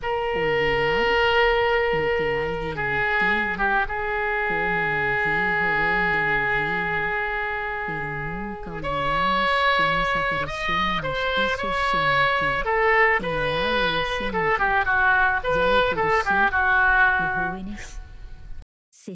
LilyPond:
\new Staff \with { instrumentName = "oboe" } { \time 4/4 \tempo 4 = 109 ais'1~ | ais'4 gis'4. g'8 gis'4~ | gis'1~ | gis'1 |
cis''2. dis''4 | c''4 cis''2 a'4 | b'2 a'8 g'8 fis'4 | b'4 a'8 g'8 fis'2 | }